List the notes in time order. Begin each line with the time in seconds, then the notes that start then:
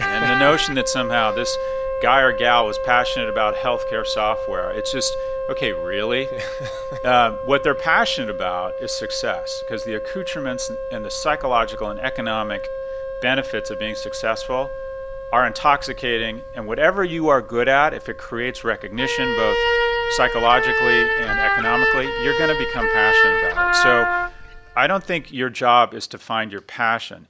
0.00 G4
0.76 C5
18.97 A#4
20.51 A4
21.27 G4
21.63 A4
22.03 A#4
22.80 A4
23.54 F4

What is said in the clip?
and the notion that somehow this guy or gal was passionate about healthcare software, it's just– okay, really? uh, what they're passionate about is success because the accoutrements and the psychological and economic benefits of being successful are intoxicating. And whatever you are good at, if it creates recognition both psychologically and economically, you're going to become passionate about it. So I don't think your job is to find your passion.